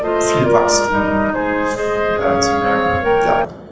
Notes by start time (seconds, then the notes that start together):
0.00 A3 F4 C5 D#5
0.44 A#3 A#4 D5
0.66 G#3
0.88 G3 D#4 D#5
1.33 G#3 G#4 C5
1.73 G#4 C5 D#5
2.18 C#4 C#5 F5
2.62 C4
3.01 A#3 A#4 G5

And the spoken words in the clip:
viel Wachstum äh, zu merken. Ja,